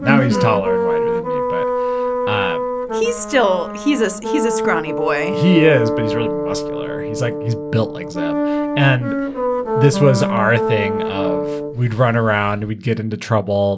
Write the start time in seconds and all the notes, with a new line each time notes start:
0.00 C#4
0.30 B3
0.63 A#3
1.22 B3
2.88 A3
3.02 G#3
4.22 A3
4.82 D3
8.12 D4
8.99 C#4
9.34 B3
9.64 A3
9.91 G3
10.51 A3
11.12 D3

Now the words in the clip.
Now he's Mhm. taller and wider than me, but uh, He's still he's a he's a scrawny boy. He is, but he's really muscular. He's like he's built like Zeb. And this was our thing of we'd run around, we'd get into trouble.